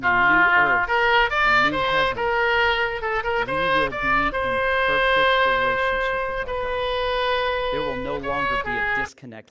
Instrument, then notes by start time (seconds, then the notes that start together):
oboe
0.02 F4
0.87 A#4
1.30 D5
1.71 C5
2.15 A#4
3.01 A4
3.23 A#4
3.47 C5
3.91 D5
4.32 C5
6.46 B4
8.22 C#5
8.64 G#4